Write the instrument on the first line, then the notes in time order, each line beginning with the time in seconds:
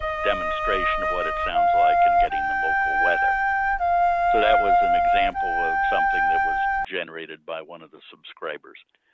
flute
0.00 D#5
1.52 F5
2.29 G5
3.78 F5
5.33 G5